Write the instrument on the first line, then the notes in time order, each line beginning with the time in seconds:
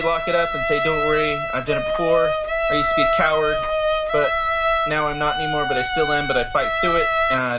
violin
0.00 E5
1.67 D#5
2.47 E5
3.29 D#5
4.09 E5
4.95 F#5
6.57 E5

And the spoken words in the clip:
lock it up and say, "Don't worry, I've done it before. I used to be a coward, but now I'm not anymore. But I still am. But I fight through it." Uh,